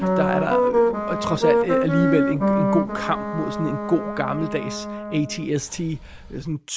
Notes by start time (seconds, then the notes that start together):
0.00 F#3
0.47 B3
0.71 A#3
0.91 G#3
1.40 A#3
1.68 C4
1.86 C#4
2.39 G3
2.86 G#3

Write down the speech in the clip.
der er der øh, og trods alt øh, alligevel en, en god kamp mod sådan en god gammeldags ATST, øh, sådan